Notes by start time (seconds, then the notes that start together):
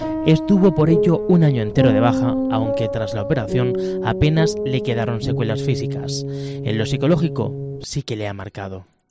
0.00 D#4
0.88 G#3
1.76 C4
2.62 C#4
3.48 F#3
4.35 G#3
5.22 C#3